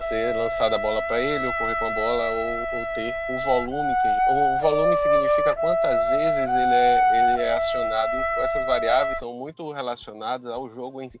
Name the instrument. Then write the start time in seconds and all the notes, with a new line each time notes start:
flute
0.00 E5
3.69 F#5
4.62 D5
5.55 E5
6.46 F#5
7.36 E5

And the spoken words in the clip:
ser lançada a bola para ele, ou correr com a bola, ou, ou ter o volume que o volume significa quantas vezes ele é, ele é acionado. Essas variáveis são muito relacionadas ao jogo em si.